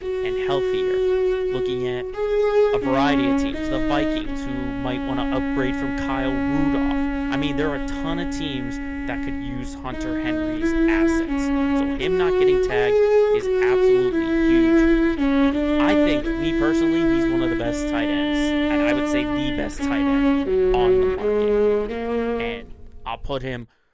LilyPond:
\new Staff \with { instrumentName = "viola" } { \time 4/4 \tempo 4 = 85 fis'2. gis'4 | cis'4 dis'4 cis'2~ | cis'1~ | cis'2 dis'4 e'4 |
cis'4 fis'4 gis'4 fis'4 | e'4. cis'8 d'4 e'4~ | e'4 d'2. | cis'4 fis4 gis4 ais4 | }